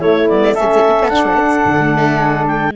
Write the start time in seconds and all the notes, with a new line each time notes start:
0.00 A3 E4 C#5
0.28 B3 D5
0.54 C#4 A4 E5
1.09 D4 F#5
1.64 D3
2.46 G5